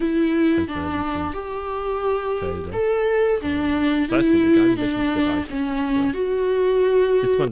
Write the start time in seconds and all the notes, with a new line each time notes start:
0.00 E4
0.68 D4
1.33 G4
2.72 A4
3.41 D4
4.08 E4
4.76 D4
5.49 C#4
6.13 F#4